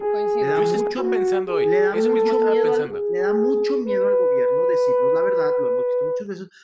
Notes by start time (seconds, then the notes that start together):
0.00 G#4
0.97 F#4
1.47 G#4
1.92 A4
2.90 G#4
3.85 B4